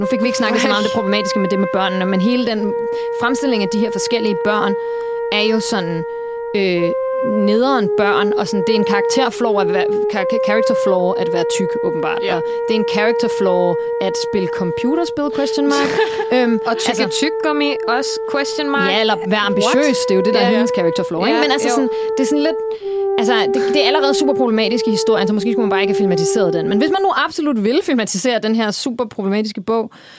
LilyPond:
\new Staff \with { instrumentName = "horn" } { \time 4/4 \tempo 4 = 71 c''2. ais'4~ | ais'1 | c''4 gis'4 ais'4 gis'4 | c''4 ais'2.~ |
ais'2 a'2~ | a'2. b'4~ | b'4 a'2 g'4~ | g'4 a'4 g'2 | }